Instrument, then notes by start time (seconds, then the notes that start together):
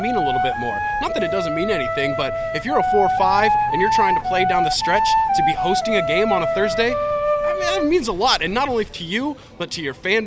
flute
0.00 F#5
0.51 G#5
1.07 E5
2.65 F#5
3.17 G#5
3.68 A5
4.22 F#5
4.79 A5
5.28 G5
5.54 F#5
5.81 E5
6.87 D5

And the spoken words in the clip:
mean a little bit more. Not that it doesn't mean anything, but if you're a 4 5 and you're trying to play down the stretch to be hosting a game on a Thursday, I mean, that means a lot, and not only to you, but to your fan